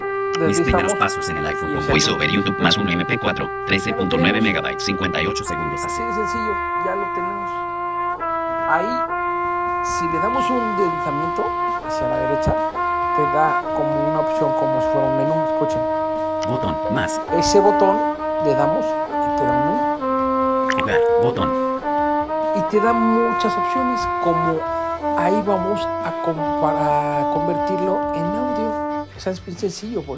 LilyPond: \new Staff \with { instrumentName = "trombone" } { \time 4/4 \tempo 4 = 66 g'1~ | g'2 f'2~ | f'4 e'4 f'2~ | f'4 dis'4 f'4 dis'4~ |
dis'2. d'4 | dis'4 d'4 c'4 ais8 c'8 | d'8 dis'8 f'2 e'8 d'8 | e'4 d'2. | }